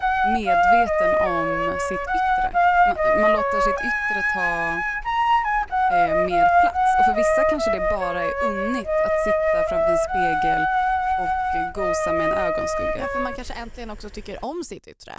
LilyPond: \new Staff \with { instrumentName = "flute" } { \time 4/4 \tempo 4 = 143 fis''4 f''4 dis''4 cis''4~ | cis''4 fis''4 f''4 dis''4 | cis''4 gis''2. | ais''4 gis''8 fis''8 f''8 dis''8 f''4 |
fis''4 dis''4 e''8 dis''8 cis''4~ | cis''4 dis''2 e''4 | fis''1 | dis''2. cis''4 | }